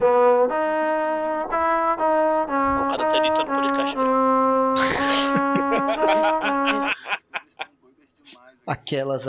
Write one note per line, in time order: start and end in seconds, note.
0.00 0.49 B3
0.49 1.48 D#4
1.51 1.98 E4
1.98 2.47 D#4
2.48 2.97 C#4
2.98 3.47 D#4
3.47 3.94 C#4
3.94 4.93 C4
4.97 5.95 C#4
5.95 6.42 D#4
6.42 6.92 C#4